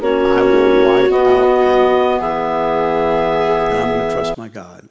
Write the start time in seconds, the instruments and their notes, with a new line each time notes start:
0.00 bassoon A#3, clarinet C#4 C#5, viola F#4
1.08 clarinet B3 D#5, bassoon B3
2.18 bassoon E3, viola G#4, clarinet E5